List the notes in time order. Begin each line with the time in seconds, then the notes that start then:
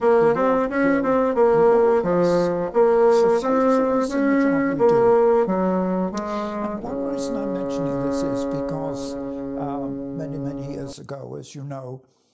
0.01 A#3
0.34 C4
0.69 C#4
1.03 C4
1.35 A#3
2.03 F3
2.73 A#3
3.41 C4
4.08 C#4
4.78 A#3
5.46 F#3
6.11 G#3
6.84 C#3